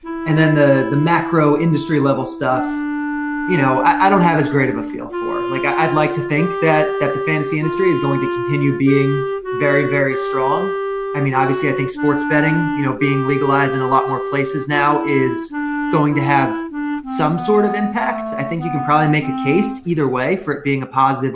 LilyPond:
\new Staff \with { instrumentName = "clarinet" } { \time 4/4 \tempo 4 = 97 e'1 | d'1~ | d'16 f'2 g'4.~ g'16~ | g'16 f'2 g'4 fis'8.~ |
fis'16 g'2 fis'4 d'8.~ | d'4 g'2~ g'8. f'16 | e'4 d'4 e'4 d'8 c'8 | b4 a4 b4 c'4 | }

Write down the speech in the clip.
and then the the macro industry level stuff. You know, I, I don't have as great of a feel for. Like, I, I'd like to think that that the fantasy industry is going to continue being very, very strong I mean, obviously, I think sports betting, you know, being legalized in a lot more places now is going to have some sort of impact. I think you can probably make a case either way for it being a positive